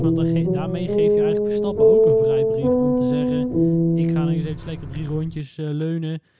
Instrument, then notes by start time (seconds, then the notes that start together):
tuba
0.00 E3
0.44 F#3
0.87 G#3
1.76 A3
2.62 B3
3.53 E3